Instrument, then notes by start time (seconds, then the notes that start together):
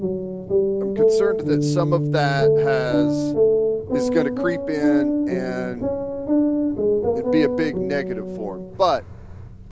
tuba
0.00 F#3
0.49 G3
0.96 A3
1.42 D3
2.39 A3
2.90 D4
3.34 A3
3.90 B3
4.36 C#4
4.81 D4
5.29 F#3
5.81 C#4
6.26 D4
6.77 G#3
7.03 A#3
7.23 B3
7.73 F#3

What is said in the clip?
I'm concerned that some of that has, is going to creep in and, and be a big negative for him. But,